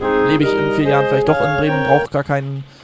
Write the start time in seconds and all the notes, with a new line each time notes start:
0.00 G#3 C4 D#4 G#4
0.39 G3 D#4 A#4 D#5
0.82 G#3 G#4 C5
1.24 C#4 C#5 F5
1.65 C4 A#4 G5
1.87 A#3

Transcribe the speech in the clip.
lebe ich in vier Jahren vielleicht doch in Bremen, brauche gar kein